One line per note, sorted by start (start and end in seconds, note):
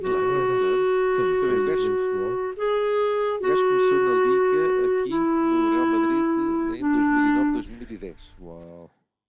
0.00 2.54 F#4
2.56 3.40 G#4
3.40 5.07 F#4
5.07 6.76 E4
6.77 7.62 D4